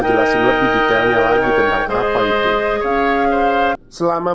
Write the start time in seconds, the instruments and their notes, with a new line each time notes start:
0.00 bassoon D#4, clarinet A#4, oboe D#5, flute G5
0.94 bassoon D#3
1.41 oboe C#5
1.87 bassoon G#3, clarinet G#4, oboe C5, flute D#5
2.79 bassoon C#4, oboe C#5, flute F5
3.30 oboe C5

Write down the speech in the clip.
jelasin lebih detailnya lagi tentang apa itu. Selama